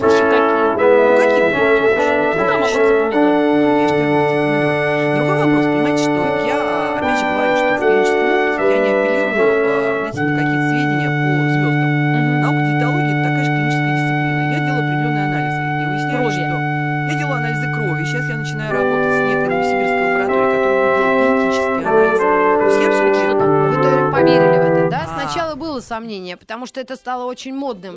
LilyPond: <<
  \new Staff \with { instrumentName = "trumpet" } { \time 4/4 \tempo 4 = 77 a'4 e''2. | fis''1~ | fis''4 g''4 fis''4 e''4~ | e''4 fis''2.~ |
fis''1~ | fis''1 | d''4 f''4 e''2 | d''8 c''8 b'4 a'4 g'4 | }
  \new Staff \with { instrumentName = "horn" } { \time 4/4 e'2 a'2~ | a'1~ | a'4 b'4 fis'4 b'4 | a'1~ |
a'1~ | a'1 | g'1 | a'4. g'4 fis'8 e'4 | }
  \new Staff \with { instrumentName = "trombone" } { \time 4/4 cis'4 b4 cis'8 d'8 e'8 cis'8 | d'1~ | d'1 | cis'4 d'2.~ |
d'1~ | d'1~ | d'2 c'2 | a8 d'2 c'8 b4 | }
  \new Staff \with { instrumentName = "tuba" } { \time 4/4 a4 gis4 a8 b8 cis'8 a8 | d'4 d2 d'4 | cis'4 b4 a4 g4 | a4 d2.~ |
d1~ | d1 | b2 c'2 | fis4 g4 d4 e4 | }
>>